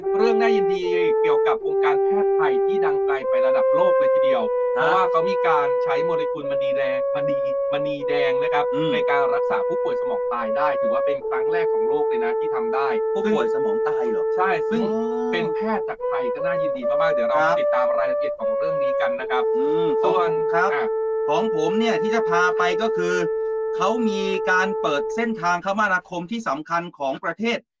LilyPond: \new Staff \with { instrumentName = "horn" } { \time 4/4 \tempo 4 = 75 g'4 a'4 g'2 | c''4. b'2~ b'8 | cis''2 b'2~ | b'4 cis''4 a'2~ |
a'1 | b'8 cis''8 d''2 cis''4 | a'1~ | a'1 | }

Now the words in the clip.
เรื่องน่ายินดีเกี่ยวกับวงการแพทย์ไทยที่ดังไกลไประดับโลกเลยทีเดียวเพราะว่าเขามีการใช้โมเลกุลมณีแดงมณีมณีแดงนะครับ อืม ในการรักษาผู้ป่วยสมองตายได้ ถือว่าเป็นครั้งแรกของโลกเลยนะที่ทำได้ผู้ซึ่งป่วยสมองตายเหรอ ใช่ ซึ่งอ๋อเป็นแพทย์จากไทยก็น่ายินดีมากๆ เดี๋ยวเราครัมาบติดตามรายละเอียดของเรื่องนี้กันนะครับอืมส่วนครับ อะของผมเนี่ยที่จะพาไปก็คือเขามีการเปิดเส้นทางคมนาคมที่สำคัญของประเทศ